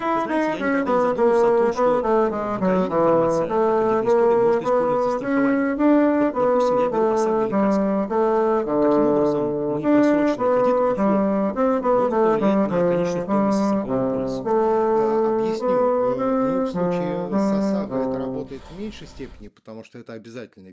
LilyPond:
\new Staff \with { instrumentName = "bassoon" } { \time 4/4 \tempo 4 = 104 e'8 dis'8 cis'8 b8 ais4 b8 a8 | gis8 fis8 e4 a4 ais4 | b4 cis'4 d'4 b4 | a4 g4 a4 d4~ |
d4 d'4 b4 g4 | c'8 b8 a8 g8 f4 g4 | c4 a2 b4 | c'4 f4 g4 c4 | }